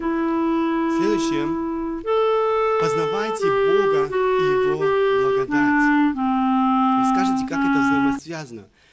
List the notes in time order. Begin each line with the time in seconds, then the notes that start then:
0.00 E4
2.03 A4
3.39 G4
4.08 F#4
4.77 G4
5.47 D4
6.14 C4
7.49 C#4